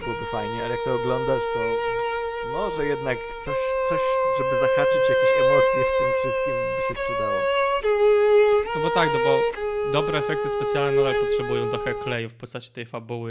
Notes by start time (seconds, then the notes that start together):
0.00 A#4
3.46 C5
6.95 C#5
7.82 G#4
8.65 A#4
9.55 G#4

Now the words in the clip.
byłoby fajnie, ale jak to oglądasz, to może jednak coś, coś, żeby zahaczyć jakieś emocje w tym wszystkim by się przydało. No bo tak, no bo dobre efekty specjalne nadal potrzebują trochę kleju w postaci tej fabuły.